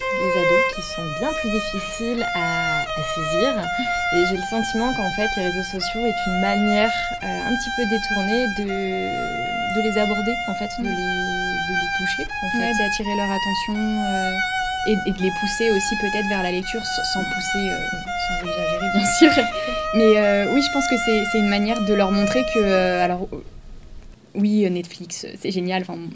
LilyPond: \new Staff \with { instrumentName = "violin" } { \time 4/4 \tempo 4 = 83 c''4 dis''2 f''4 | dis''4 f''4 g''2 | f''2 g''2 | f''2. g''4~ |
g''4 gis''4 ais''4 fis''4~ | fis''4 gis''2 fis''4~ | fis''4 f''8 dis''8 f''4 dis''4 | f''2 dis''2 | }